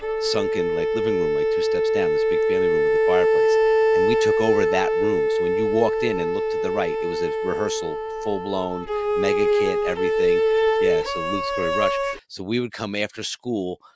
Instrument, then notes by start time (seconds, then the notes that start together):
violin
0.00 A4
8.86 G#4
9.95 A4
11.05 C#5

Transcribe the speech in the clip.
sunken like living room like two steps down this big family room with a fireplace and we took over that room. So when you walked in and looked to the right it was a rehearsal full blown mega kit everything. Yeah so luke's Corey rush. So we would come after school